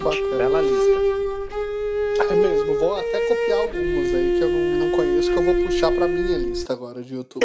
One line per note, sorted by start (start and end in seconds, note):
0.00 1.48 G4
1.50 2.96 G#4
2.96 3.70 A#4
3.72 6.66 F4